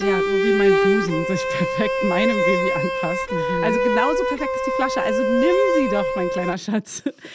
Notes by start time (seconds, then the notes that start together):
0.00 G4
1.09 C5
3.27 B4
4.38 C5